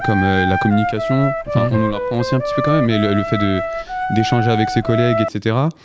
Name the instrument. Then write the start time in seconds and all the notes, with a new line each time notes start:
flute
0.00 G5
0.70 F5
0.96 E5
1.46 D5
1.71 C5
1.91 B4
2.18 C5
2.39 D5
2.89 E5
3.86 F#5
4.82 E5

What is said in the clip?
comme euh, la communication. Enfin, Mhm. on nous l'apprend aussi un petit peu quand même, mais le, le fait de- d'échanger avec ses collègues, etc.